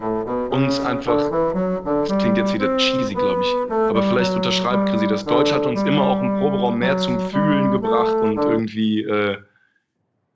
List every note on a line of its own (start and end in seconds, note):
0.00 0.24 A2
0.25 0.49 B2
0.49 1.01 C#3
1.05 1.30 D3
1.30 1.53 E3
1.53 1.79 F#3
1.85 2.08 D3
2.08 2.58 G3
2.58 3.10 C4
3.14 3.66 B3
3.69 3.92 A3
3.92 4.17 G3
4.17 4.69 F#3
4.69 5.22 G3
5.25 5.73 D3
5.73 6.78 G3
6.81 7.31 F#3
7.31 7.81 G3
7.81 8.33 A3
8.35 8.59 D3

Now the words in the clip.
uns einfach, es klingt jetzt wieder cheesy, glaube ich, aber vielleicht unterschreibt Chrissy das. Deutsch hat uns immer auch im Proberaum mehr zum Fühlen gebracht und irgendwie, äh,